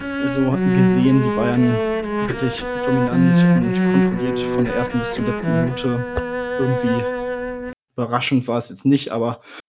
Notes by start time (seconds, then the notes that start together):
0.00 C#4
0.52 F#3
1.03 G#3
1.55 A3
2.03 G#3
2.31 A#3
2.60 B3
3.11 F3
3.62 F#3
4.14 B2
4.68 B3
4.90 A#3
5.17 G#3
5.43 E3
5.68 B3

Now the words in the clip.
so gesehen? Die Bayern wirklich dominant und kontrolliert von der ersten bis zur letzten Minute irgendwie überraschend war es jetzt nicht, aber